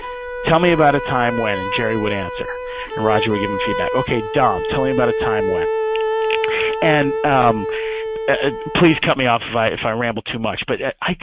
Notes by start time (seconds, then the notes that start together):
0.00 B4
2.89 A4
3.30 B4
4.07 A4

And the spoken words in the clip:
tell me about a time when, and Jerry would answer, and Roger would give him feedback. Okay, Dom, tell me about a time when. And um, uh, please cut me off if I if I ramble too much, but uh, I